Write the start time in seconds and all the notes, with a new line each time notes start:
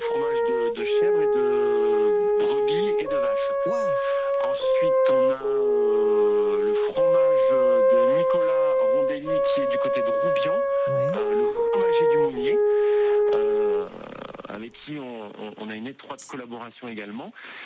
0.00 A#4
0.77 G#4
3.05 C#5
4.59 C5
5.41 G#4
6.94 C5
9.24 C#5
11.15 G#4
11.55 A#4
12.33 G#4